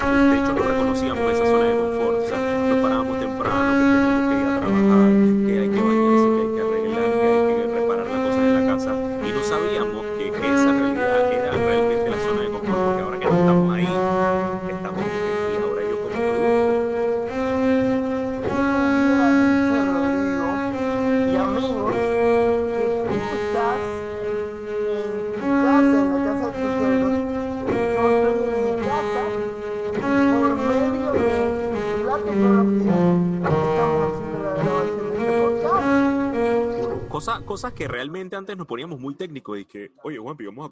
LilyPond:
\new Staff \with { instrumentName = "double bass" } { \time 4/4 \tempo 4 = 52 cis'8 c'8 ais4 c'4 cis'4 | g4 a4 ais4 c'4 | gis4 cis'8 b8 ais8 gis8 fis8 f8 | fis4 gis4 ais4 c'4 |
cis'2 c'4 ais4 | gis2 cis'4 c'4 | ais4 gis4 cis'8 c'8 ais8 gis8 | g8 f8 dis4 gis8 ais8 cis'8 ais8 | }